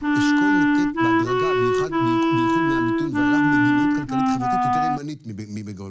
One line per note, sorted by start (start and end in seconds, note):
0.01 0.94 D4
0.94 1.24 E4
1.24 1.87 F#4
1.89 3.11 E4
3.11 4.05 D4
4.07 4.38 C4
4.38 4.98 B3